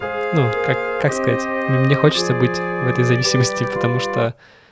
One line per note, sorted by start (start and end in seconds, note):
0.00 0.52 G#3
0.00 1.06 G#4
0.00 3.20 C5
0.00 1.05 F5
0.52 1.06 A#3
1.06 2.14 C4
1.06 2.13 G4
1.06 2.13 D#5
2.13 3.21 F3
2.13 3.21 G#4
2.13 4.27 D5
3.21 4.27 G3
3.21 3.74 G4
3.21 4.27 B4
3.74 4.27 F4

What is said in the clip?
Ну, как, как сказать, мне хочется быть в этой зависимости, потому что